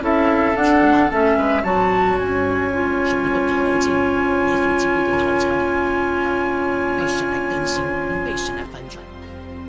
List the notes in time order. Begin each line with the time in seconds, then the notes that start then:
0.00 C#4 E4 A4 E5
0.55 D4 F#5
1.11 A3 C#4 E5
1.37 G#3 B4
1.61 F#3 F#4 C#5 A5
2.18 C#4 G#5
2.73 F4